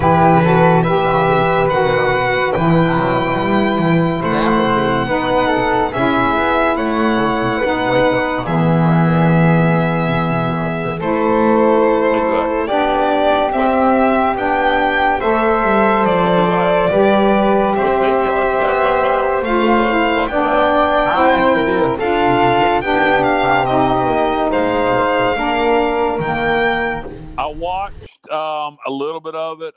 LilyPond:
<<
  \new Staff \with { instrumentName = "violin" } { \time 4/4 \tempo 4 = 71 b'4 e''4 fis''4 g''4~ | g''4 fis''2 e''4 | fis''2 e''2~ | e''4 c''2 d''4 |
e''4 g''4 e''4 d''4~ | d''4 e''2 f''4 | g''2 f''4 g''8 f''8 | dis''4 f''2 g''4 | }
  \new Staff \with { instrumentName = "flute" } { \time 4/4 g'8 a'8 b'2.~ | b'4 c''4 b'8 a'8 gis'4 | cis''4 b'4 gis'2~ | gis'4 a'2 g'4~ |
g'2 c''2 | b'4 c''2. | d''4 c''8 ais'8 a'4 g'4~ | g'4 c''4 ais'2 | }
  \new Staff \with { instrumentName = "saxophone" } { \time 4/4 e'8 fis'8 g'4 fis'4 e'4~ | e'2 dis'4 e'4~ | e'4 dis'4 b2~ | b4 e'2 d'4 |
c'4 d'4 a'2 | g'2. f'8 e'8 | d'4 e'4 f'4 d'4 | dis'2 d'4 ais4 | }
  \new Staff \with { instrumentName = "double bass" } { \time 4/4 e2 dis4 e8 fis8 | g8 e8 a4 b4 cis'8 b8 | a4 b4 e2~ | e4 a2 b4 |
c'4 b4 a8 g8 f4 | g4 c'4 b4 a4 | b4 c'4 d'4 b4 | c'8 ais8 gis4 ais4 dis4 | }
>>